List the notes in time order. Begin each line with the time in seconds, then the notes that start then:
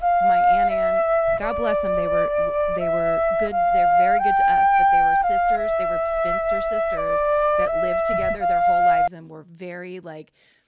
0.00 F5
0.69 E5
1.40 D5
2.78 E5
3.50 F5
4.19 G5
5.23 F5
5.57 E5
6.96 D5
7.66 E5
8.39 F5